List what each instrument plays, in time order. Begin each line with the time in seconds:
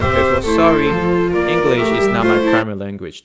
0.00 double bass C4, viola G4, violin C5, trumpet E5
0.41 double bass A3, viola E4, violin A4, trumpet C5
0.90 double bass F3, viola F4
1.30 double bass A#3, violin A#4, trumpet D5
1.76 double bass A3, viola G4, trumpet E5
1.99 double bass G3
2.19 double bass A3, viola F4, violin C5, trumpet F5
2.41 viola E4, trumpet A5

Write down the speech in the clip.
你可以说 Sorry, English is not my primary language。